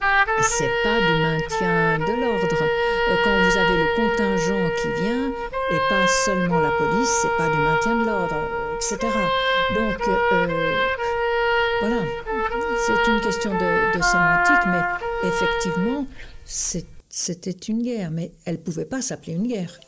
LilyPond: \new Staff \with { instrumentName = "oboe" } { \time 4/4 \tempo 4 = 120 g'8 a'8 ais'2 a'4 | ais'1~ | ais'2. c''4~ | c''4 ais'2.~ |
ais'2 c''2 | ais'4 c''4 ais'2~ | ais'8 a'8 ais'2 a'4 | f'2 ais'2 | }